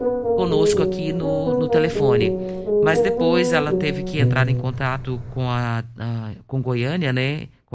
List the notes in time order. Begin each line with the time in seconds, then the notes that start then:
0.00 B3
0.23 A#3
0.49 G#3
0.74 F#3
1.22 C#4
1.45 B3
1.68 A#3
1.94 G#3
2.19 F#3
2.65 G#3
2.93 A#3
3.16 B3
3.69 F#3
4.18 B2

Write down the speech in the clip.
conosco aqui no, no telefone. Mas depois ela teve que entrar em contato com a, a, com Goiânia, né, com